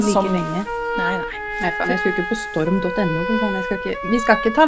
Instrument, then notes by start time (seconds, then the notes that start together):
oboe
0.00 D#4
0.65 A#4
1.32 G#4
2.64 B4
3.93 C#5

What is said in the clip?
like som- Lenge. Nei, nei. Nei, faen, jeg skulle ikke på storm.no. Vi skal ikke ta